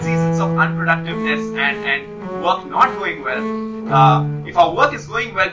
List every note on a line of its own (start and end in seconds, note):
0.00 1.11 E3
1.11 1.66 A3
1.67 2.22 G#3
2.22 2.77 F#3
2.78 3.32 G#3
3.32 3.88 A3
3.89 4.44 D3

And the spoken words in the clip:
seasons of unproductiveness and, and work not going well. Uh, if our work is going well,